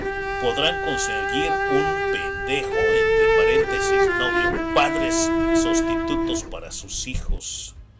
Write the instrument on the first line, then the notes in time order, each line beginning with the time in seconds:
cello
0.00 G4
2.71 A4
3.63 G4
4.07 F4
4.56 E4